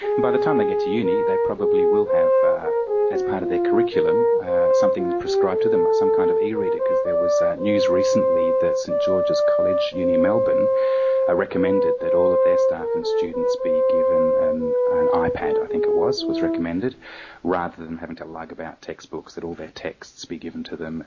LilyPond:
\new Staff \with { instrumentName = "horn" } { \time 4/4 \tempo 4 = 115 gis'2 ais'4 gis'4 | c''4 ais'8 gis'8 fis'8 f'4 ais'8~ | ais'8 c''4 f'8 g'8 a'4.~ | a'8 ais'8 c''8 d''4 c''4.~ |
c''4 d''2 c''4~ | c''2 b'4 c''4~ | c''8 ais'8 a'8 b'8 c''2 | b'4. a'8 gis'4 e'4 | }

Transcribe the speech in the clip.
And by the time they get to uni, they probably will have, uh, as part of their curriculum, uh, something prescribed to them, some kind of e-reader, because there was uh, news recently that St George's College, Uni Melbourne, uh, recommended that all of their staff and students be given an, an iPad, I think it was, was recommended, rather than having to lug about textbooks, that all their texts be given to them